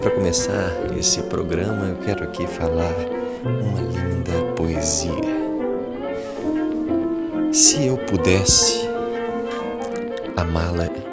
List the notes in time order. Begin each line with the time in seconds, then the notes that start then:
0.00 B3
0.86 F#3
2.60 B3
3.43 B2
4.29 B3
4.72 C#4
5.17 D#4
5.57 B3
5.98 C#4
6.43 D#4
6.88 E4
7.29 D#4
7.72 C#4
8.16 B3
8.56 A#3